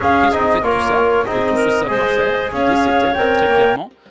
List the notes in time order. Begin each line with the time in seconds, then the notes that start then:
0.00 C#4 G#4 F5
0.31 C4 D#4 D#5
0.62 A#3 F4 A#4 C#5
1.25 C4 D#4 G#4 D#5
1.53 A#4
1.87 G#3 G#4 C5
2.51 C#4 C#5 F5
3.14 C4 A#4 G5
3.46 A#3